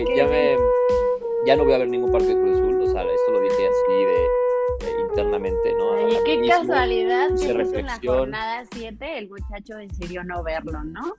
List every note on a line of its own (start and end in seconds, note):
0.00 1.20 B4
1.21 1.79 A#4
1.79 2.98 F#4
2.98 4.78 B4
4.82 5.09 A#4
5.09 5.39 G#4
5.40 6.60 A#4
6.61 7.81 F#4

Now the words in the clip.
Ya, me, ya no voy a ver ningún partido de Cruz Azul, o sea, esto lo dije así de eh, internamente, ¿no? Ay, qué casualidad que en la jornada 7 el muchacho decidió no verlo, ¿no?